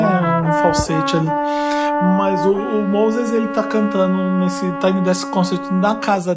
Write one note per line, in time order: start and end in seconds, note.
0.02 0.22 F#4
0.22 0.43 E4
0.44 0.86 D4
0.87 1.25 C#4
1.25 2.52 D4
2.55 6.17 C#4